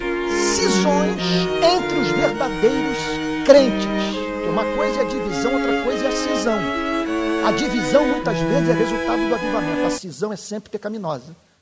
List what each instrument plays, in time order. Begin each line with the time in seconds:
0.00 cello A#3, viola C#4, violin F4 A#4
0.29 cello G#3
0.56 cello F#3, violin F#4
0.88 violin G#4
1.15 cello F3, viola F#4, violin A#4 D#5
1.47 cello D#3
1.76 cello D3, viola F4, violin F5
2.34 cello D#3, viola D#4, violin F#5
3.53 cello G3, violin D#5
4.11 cello G#3, violin G#4 C5
5.26 cello C#4, viola C#4, violin F5
5.87 cello C4, viola D#4, violin D#5
6.45 cello C#4, viola C#4, violin E5
6.74 viola E4
7.05 cello A3, violin C#5 F#5
7.62 cello B3, viola D#4, violin B4
8.23 cello E3, viola E4, violin G#5
8.81 cello E4
9.38 cello B3, viola D4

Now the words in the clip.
cisões entre os verdadeiros crentes. Porque uma coisa é a divisão, outra coisa é a cisão. A divisão muitas vezes é resultado do avivamento, a cisão é sempre pecaminosa.